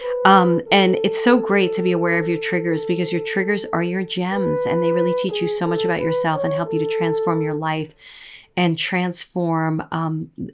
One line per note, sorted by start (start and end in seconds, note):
0.00 0.66 B4
0.66 4.31 A4
4.31 5.29 B4
5.29 5.62 G#4
5.64 5.97 A4
5.97 6.31 B4
6.32 6.65 C#5
6.65 7.65 A4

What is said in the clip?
Um, and it's so great to be aware of your triggers because your triggers are your gems and they really teach you so much about yourself and help you to transform your life and transform um,